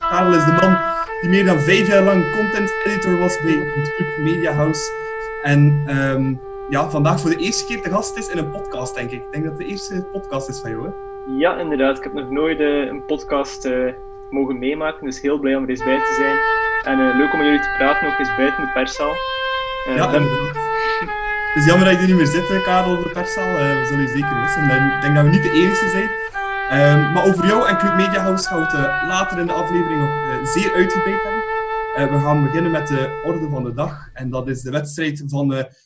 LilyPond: \new Staff \with { instrumentName = "oboe" } { \time 4/4 \tempo 4 = 57 e'4 a'2.~ | a'2 g'2~ | g'1~ | g'2. a'4 |
g'2 c''4 b'8 a'8 | gis'4 b'4 a'4 g'4 | a'4 g'4 e'4 fis'4 | a'1 | }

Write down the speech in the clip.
Karel is de man die meer dan vijf jaar lang content editor was bij het Club Media House. En ehm, ja, vandaag voor de eerste keer te gast is in een podcast, denk ik. Ik denk dat het de eerste podcast is van jou, hè? Ja, inderdaad. Ik heb nog nooit eh, een podcast eh, mogen meemaken, dus heel blij om er eens bij te zijn. En eh, leuk om met jullie te praten, ook eens buiten de perszaal. Ja, inderdaad. Het is jammer dat je er niet meer zit, Karel, op de perszaal. We zullen je zeker missen. Ik denk dat we niet de enige zijn. Ehm, maar over jou en Club Media House gaan we het eh, later in de aflevering nog eh, zeer uitgebreid hebben. Eh, we gaan beginnen met de orde van de dag. En dat is de wedstrijd van